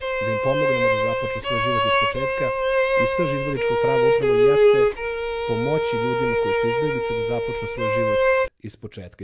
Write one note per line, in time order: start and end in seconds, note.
0.00 1.41 C5
1.43 2.14 C#5
2.14 3.55 C5
3.56 4.21 A#4
4.21 4.92 G#4
4.96 7.77 A#4
7.77 8.47 C5